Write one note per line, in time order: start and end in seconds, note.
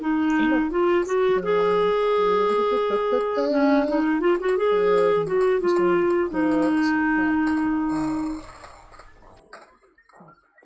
0.00 0.70 D#4
0.70 1.05 F4
1.05 1.40 F#4
1.42 3.49 G#4
3.49 3.84 C#4
3.88 4.20 D#4
4.20 4.37 F4
4.40 4.57 F#4
4.57 5.26 G#4
5.26 5.60 F#4
5.60 6.29 F4
6.29 8.39 D#4